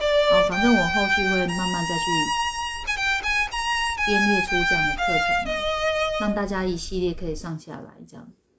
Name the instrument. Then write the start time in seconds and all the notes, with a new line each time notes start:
violin
0.00 D5
0.51 G5
1.48 A#5
2.87 G#5
2.96 G5
3.23 G#5
3.51 A#5
3.97 G#5
4.47 G5
4.97 F5
5.45 D#5